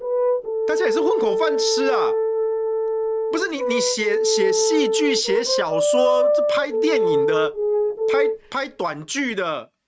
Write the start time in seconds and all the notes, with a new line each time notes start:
0.00 B4
0.44 A4
3.57 B4
3.98 A4
5.24 A#4
5.45 C5
5.69 D5
6.69 A4
7.53 G#4
7.97 A4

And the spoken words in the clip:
大家也是混口饭吃啊！不是你，你写写戏剧、写小说，这拍电影的、拍拍短剧的、